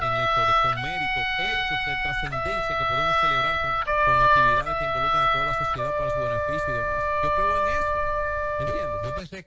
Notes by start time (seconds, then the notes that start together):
0.00 E5
0.76 F#5
2.31 E5
3.86 D5
4.65 E5
5.77 D5